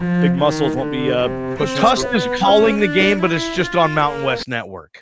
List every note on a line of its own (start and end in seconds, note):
0.00 0.38 F3
0.38 0.78 D#3
0.79 1.19 D3
1.21 1.58 C3
1.58 1.98 C4
2.02 2.41 B3
2.41 2.79 C#4
2.79 3.19 D4
3.19 3.59 E4
3.61 4.01 F4
4.01 4.41 A#3